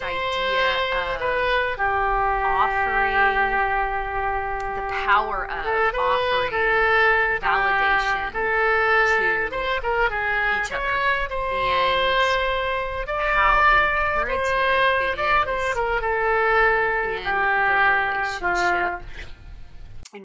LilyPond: \new Staff \with { instrumentName = "oboe" } { \time 4/4 \tempo 4 = 101 c''2 b'4 g'4~ | g'1~ | g'4. a'8 b'4 a'4~ | a'8 g'4. a'2 |
c''8 ais'8 gis'4 cis''4 c''4~ | c''2 d''2 | c''4. d''8 c''8 ais'8 a'4~ | a'4 g'2 f'4 | }